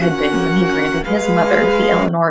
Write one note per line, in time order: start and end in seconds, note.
0.00 1.04 A#3
0.00 1.04 C#4
0.00 1.04 F#4
0.00 1.03 F#5
1.04 2.09 G#3
1.04 2.09 G#4
1.04 2.08 B4
1.04 2.07 F5